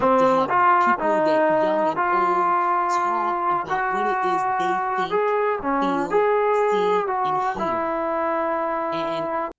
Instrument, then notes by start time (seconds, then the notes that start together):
trombone
0.00 C4
0.49 F4
0.98 D#4
1.96 F4
3.69 F#4
5.10 G#4
5.62 C#4
6.10 G#4
7.07 F#4
7.58 E4